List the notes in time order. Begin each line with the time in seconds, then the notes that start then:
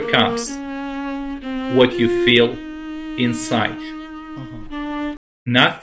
0.00 A#3
0.47 C#4
1.42 C4
1.90 F4
2.35 D#4
4.70 D4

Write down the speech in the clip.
comes. What you feel inside. Uh-huh. Not